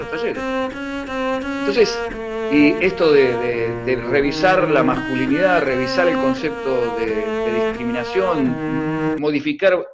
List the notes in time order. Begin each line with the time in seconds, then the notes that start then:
0.00 A#3
0.35 C4
0.73 C#4
1.07 C4
1.41 C#4
1.75 A#3
2.12 A3
2.84 A#3
3.52 A#2
4.23 D#3
4.94 D#4
5.31 D4
5.67 C4
6.37 A#3
7.08 A3
7.75 A#3
8.46 D#3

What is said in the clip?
los talleres. Entonces, y esto de, revisar la masculinidad, revisar el concepto de, discriminación, modificar